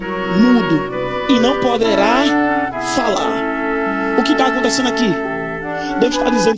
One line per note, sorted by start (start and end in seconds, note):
0.00 0.90 F#3
0.00 1.36 F#4
0.00 0.91 A#4
0.00 0.87 C#5
0.87 1.79 B3
0.87 1.81 B4
0.87 1.78 D5
1.36 1.80 G4
1.79 2.23 C#4
1.79 2.25 E4
1.79 2.71 A4
1.79 2.27 E5
2.23 2.68 D4
2.23 2.46 D4
2.23 2.71 F#5
2.46 2.68 C#4
2.70 3.15 B3
2.70 3.16 E4
2.70 3.16 G#4
2.70 5.61 E5
3.15 5.61 A3
3.15 5.63 C#4
3.15 6.09 A4
5.61 5.84 D4
5.61 6.53 D4
5.61 6.06 F#5
5.87 6.09 C#4
6.10 6.53 B3
6.10 6.53 B4
6.10 6.53 G#5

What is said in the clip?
mudo e não poderá falar. O que está acontecendo aqui? Deus está dizendo: